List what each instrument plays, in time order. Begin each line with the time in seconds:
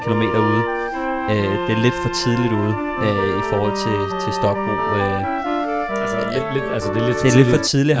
0.00 bassoon A#3, clarinet F4, oboe D5, flute A#5
0.66 flute G5
0.89 bassoon C4, clarinet E4, oboe C5
1.36 bassoon F3, clarinet F4, flute A5
2.28 bassoon F4
2.49 bassoon E4
2.70 bassoon D4, oboe D5
2.95 bassoon C4
3.15 bassoon A#3, clarinet G4, flute A#5
3.40 bassoon A3
3.62 bassoon G3, oboe D#5
4.08 bassoon F#3, flute A5
4.53 bassoon G3, oboe D5, flute A#5
4.75 bassoon A3
4.97 bassoon B3, flute G5
5.19 bassoon C#4, clarinet E4, oboe E5
5.42 bassoon D4, clarinet F4, flute F5
5.63 clarinet A4, oboe D5
5.87 bassoon G3, clarinet A#4, flute E5
6.33 bassoon A3, clarinet A4, oboe C#5
6.56 clarinet G4, flute D5
6.78 bassoon D3, clarinet F#4, oboe A4
7.23 bassoon D4
7.44 bassoon C#4, clarinet E4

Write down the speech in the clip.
kilometer ude. Øh, det er lidt for tidligt ude øh, i forhold til, til Stockbro. Øh, Altså, lidt, lidt, altså det er lidt for det er tidligt. lidt for tidligt, Ja.